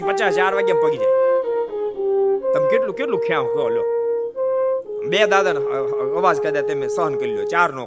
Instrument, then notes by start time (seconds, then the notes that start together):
horn
0.00 G4
0.24 G#4
0.49 A#4
0.96 C5
1.44 A#4
1.68 G#4
1.95 G4
2.41 C5
2.90 A#4
4.34 C5
4.85 G#4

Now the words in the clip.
પચાસ, ચાર વાગ્યા પગી જાય. તમે કેટલું કેટલું ખ્યાવ કહો લો બે દાદા અવાજ કદાચ તમે સહન કરી લો ચાર નો